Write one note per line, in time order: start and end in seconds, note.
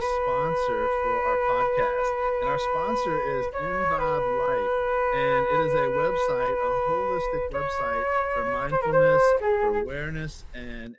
0.00 3.52 B4
3.52 3.99 C#5
3.99 7.50 B4
7.52 8.70 C#5
8.71 8.81 C5
8.81 8.92 A#4
8.92 9.39 C5
9.40 9.87 G#4